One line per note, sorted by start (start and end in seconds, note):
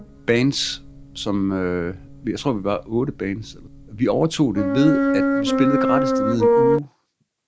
0.00 4.54 C#3
4.54 5.45 C#4
5.45 6.36 C4
6.38 6.79 A#3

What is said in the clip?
bands, som, øh, jeg tror, vi var otte bands. Vi overtog det ved, at vi spillede gratis dernede en uge,